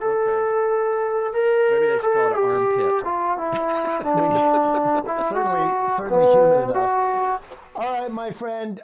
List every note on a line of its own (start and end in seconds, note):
0.00 1.33 A4
1.33 2.00 A#4
2.02 2.34 A4
2.34 3.02 G4
3.04 3.37 F4
3.37 4.03 E4
4.03 5.04 D4
5.06 5.34 E4
5.34 6.02 F#4
6.09 6.74 B3
6.74 7.41 F#4